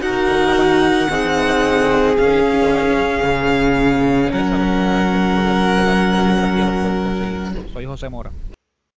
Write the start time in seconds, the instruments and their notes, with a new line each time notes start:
0.00 cello D#4, viola F#4, violin A#4 F#5
1.09 cello C4, viola D#4, violin G#4
2.17 viola C#4, cello C#4, violin F5
3.23 cello C#3
4.30 cello F#3, violin A#4 F#5